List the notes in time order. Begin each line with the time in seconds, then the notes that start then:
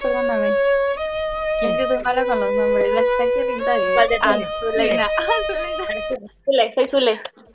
0.00 C#5
0.97 D#5
2.05 B4
3.59 C#5
4.08 D#5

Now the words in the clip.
Perdóname. Es que soy mala con los nombres. La que está aquí arriba de mí. Zuleina. Zule, soy Zule.